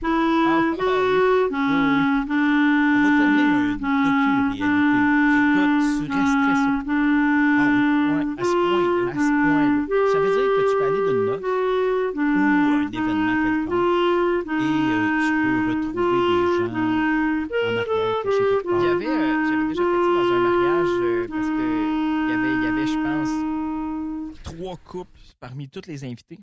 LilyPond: \new Staff \with { instrumentName = "clarinet" } { \time 4/4 \tempo 4 = 79 e'4 fis'4 cis'4 d'4~ | d'4 cis'4 d'2 | cis'4 d'2 f'4 | d'4 g'2 fis'4 |
d'4 dis'4 f'4 dis'4~ | dis'4 f'4 dis'4 ais'8 a'8 | g'8 f'8 dis'4 f'2 | dis'1 | }